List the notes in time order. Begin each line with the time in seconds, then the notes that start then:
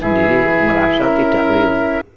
0.00 E3 E4 G#4 E5
1.00 C#4 A#4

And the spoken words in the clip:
sendiri merasa tidak keliru.